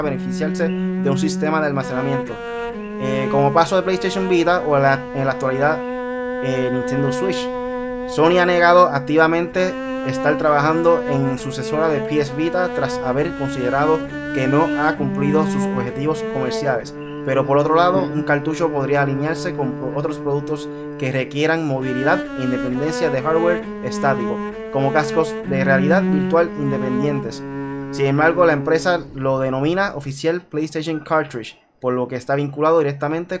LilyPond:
\new Staff \with { instrumentName = "cello" } { \time 4/4 \tempo 4 = 66 fis2 b8 ais8 gis4 | ais4 b2.~ | b2~ b8 c'4 b8~ | b8 a4 b4 cis'4 d'8~ |
d'8 g4 a4 d4.~ | d1 | d'8 cis'8 b8 a8 gis4 a4 | fis4 gis4 cis2 | }